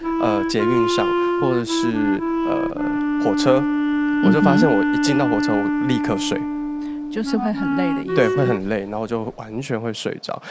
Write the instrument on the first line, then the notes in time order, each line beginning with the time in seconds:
clarinet
0.00 E4
0.56 F4
1.65 E4
1.92 D4
2.17 E4
2.74 D4
7.22 C#4
7.35 B3
7.52 C#4
8.04 F#4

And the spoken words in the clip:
呃捷运上，或者是呃火车。我就发现，我一进到火车，我立刻睡，就是会很累的意思。对，会很累，然后就完全会睡着。